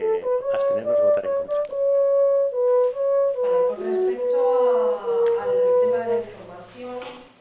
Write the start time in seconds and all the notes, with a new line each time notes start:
0.00 A4
0.22 B4
0.41 C#5
0.84 D5
1.23 C#5
1.47 D5
1.69 C#5
2.52 B4
2.93 C#5
3.34 B4
3.77 F#4
4.16 B4
5.03 A#4
5.42 B4
6.05 A#4